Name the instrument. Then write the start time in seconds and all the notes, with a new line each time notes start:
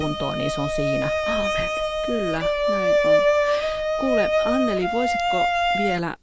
violin
0.00 D#5
2.41 D5
3.60 D#5
4.81 F5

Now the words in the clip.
kuntoon, niin se on siinä. Amen. Kyllä, näin on. Kuule, Anneli, voisitko vielä